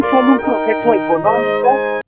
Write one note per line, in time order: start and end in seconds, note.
0.00 0.39 A#3
0.00 0.40 F4
0.00 1.21 A#4
0.00 0.38 D5
0.38 2.01 D#4
0.38 0.82 D#4
0.38 1.19 G5
0.82 1.22 D#3
1.22 2.01 G#3
1.22 2.01 C5
1.22 1.63 D#5
1.63 2.01 G#5